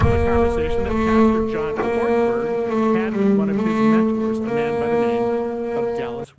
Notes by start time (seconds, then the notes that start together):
0.00 A#3
0.88 A3
1.81 A#3
2.69 A3
3.12 G3
3.57 A3
4.46 A#3